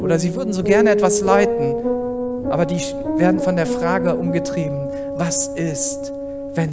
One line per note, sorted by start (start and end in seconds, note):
0.00 0.61 F#3
0.63 1.23 G#3
1.24 1.82 A#3
1.82 2.43 B3
2.43 3.04 C#4
3.04 3.34 D#4
3.36 3.64 C#4
3.64 4.24 B3
4.24 6.66 C#4